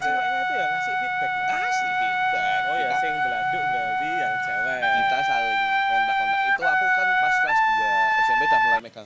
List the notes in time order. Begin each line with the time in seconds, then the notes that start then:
0.00 F#5
4.81 G5
6.61 F#5
7.46 A5